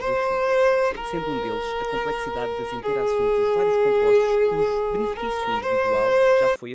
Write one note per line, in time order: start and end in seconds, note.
0.00 0.94 C5
0.95 2.82 A#4
2.82 5.16 G#4
5.16 5.62 A#4
5.62 6.56 C5